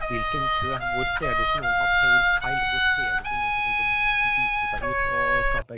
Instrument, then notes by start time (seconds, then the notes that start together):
oboe
0.00 D#5
0.79 F5
1.21 D#5
1.61 F5
2.40 F#5
3.24 G#5
4.81 C#5